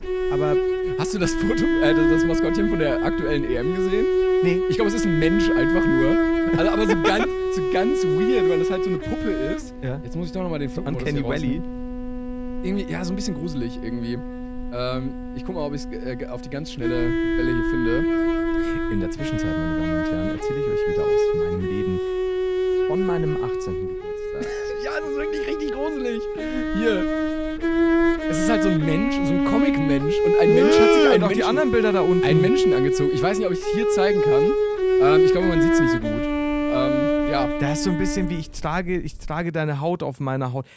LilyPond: \new Staff \with { instrumentName = "viola" } { \time 4/4 \tempo 4 = 50 fis'4 e'2 fis'4 | e'2 fis'4. dis'8 | b1~ | b2 e'2 |
dis'4 gis'4 fis'2 | gis'2 dis'4 e'8 dis'8 | cis'4 gis'4 fis'2 | gis'4 fis'8 e'8 d'2 | }